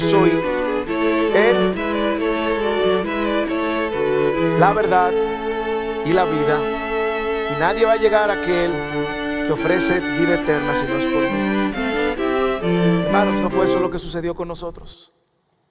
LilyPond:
<<
  \new Staff \with { instrumentName = "violin" } { \time 4/4 \tempo 4 = 138 b'2 cis''4 d''4 | e''8 d''8 cis''4 d''4 e''8 d''8 | cis''4 b'2 a'4~ | a'2 e''2~ |
e''2. fis''4~ | fis''2 g''4 fis''4 | g''2. f''4 | e''4 d''2 c''4 | }
  \new Staff \with { instrumentName = "violin" } { \time 4/4 gis'4 fis'8 gis'8 a'2 | b'4 a'2 b'4 | a'2 gis'4 a'4~ | a'1~ |
a'1~ | a'1 | b'4 c''4. b'8 a'4 | g'4 a'4 b'4 g'4 | }
  \new Staff \with { instrumentName = "viola" } { \time 4/4 e'4 d'4 e'4 fis'4 | e'2 fis'4 e'4~ | e'4 fis'4 e'8 d'8 cis'4~ | cis'1~ |
cis'2. d'4~ | d'2 e'4 d'4~ | d'4 e'4 d'4 c'8 d'8 | e'8 g'8 f'8 e'8 d'4 e'4 | }
  \new Staff \with { instrumentName = "cello" } { \time 4/4 e4 b4 a4 gis8 fis8 | gis4 a4 gis8 fis8 gis4 | a4 d4 e4 a4~ | a1~ |
a2. d'4 | d4 d'4 cis'4 d'4 | b4 c'4 g4 a8 b8 | c'4 f4 g4 c4 | }
>>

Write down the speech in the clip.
soy Él, la verdad y la vida, y nadie va a llegar a aquel que ofrece vida eterna si no es por mí. Hermanos, no fue eso lo que sucedió con nosotros.